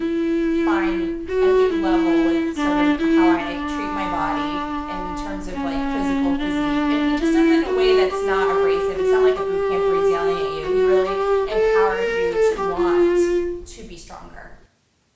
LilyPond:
\new Staff \with { instrumentName = "viola" } { \time 4/4 \tempo 4 = 141 e'2. fis'4 | e'2 d'4 e'4 | d'1~ | d'4 cis'2 d'4~ |
d'4 e'4 fis'4 g'4~ | g'4 fis'4 g'2~ | g'4 fis'4 g'4 a'4 | ais'4 a'8 g'8 f'2 | }